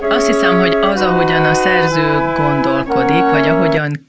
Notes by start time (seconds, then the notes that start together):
0.00 C#4 G#4 C#5 E5
0.93 D#4 F#4 B4 F#5
1.89 E4 G#5
2.85 A#3 C#4 C#5 F#5
3.33 E5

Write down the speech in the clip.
Azt hiszem, hogy az, ahogyan a szerző gondolkodik, vagy ahogyan